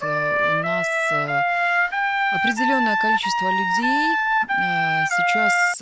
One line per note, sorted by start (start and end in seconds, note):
0.00 0.63 D5
0.63 1.26 E5
1.27 1.91 F5
1.91 2.55 G5
2.56 3.20 A5
3.22 3.82 A#5
3.82 4.46 A5
4.48 5.10 G5
5.10 5.74 F5